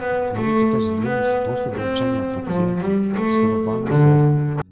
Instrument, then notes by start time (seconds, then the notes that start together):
double bass
0.00 B3
0.36 A3
1.04 B3
1.77 C4
2.47 F3
2.80 G3
3.17 A3
3.89 D3